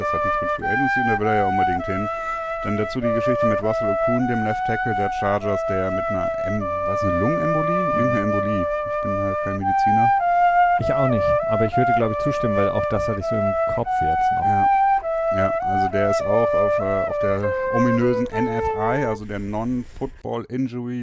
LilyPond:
\new Staff \with { instrumentName = "flute" } { \time 4/4 \tempo 4 = 100 d''4 g''4 fis''4 e''4~ | e''4 d''4 e''4 fis''4~ | fis''4 e''2 d''4~ | d''1 |
g''4 f''4 e''8 d''8 e''8 f''8 | d''2 e''4 fis''4 | g''4 e''4 fis''8 e''8 d''4 | e''8 d''8 c''4 b'8 a'4. | }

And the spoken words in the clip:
das halt nichts mit Free Agency und da will er ja unbedingt hin. Dann dazu die Geschichte mit Russell Okun, dem Left Tackle der Chargers, der mit einer, M was eine Lungenembolie? Mhm. Irgendeine Embolie. Ich bin halt kein Mediziner. Ich auch nicht, aber ich würde, glaube ich, zustimmen, weil auch das hatte ich so im Kopf jetzt noch. Ja, ja, also der ist auch auf, äh, auf der ominösen NFI, also der Non-Football Injury